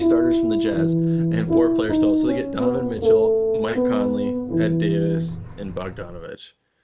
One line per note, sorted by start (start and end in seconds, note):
0.00 0.72 E4
0.72 1.47 E3
1.49 1.86 E4
1.88 2.26 D#4
2.26 2.58 C#4
2.58 2.96 B3
3.02 3.74 A3
3.74 4.49 B3
4.50 5.25 E3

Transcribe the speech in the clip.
starters from the Jazz and four players total. So they get Donovan Mitchell, Mike Conley, Ed Davis, and Bogdanovich.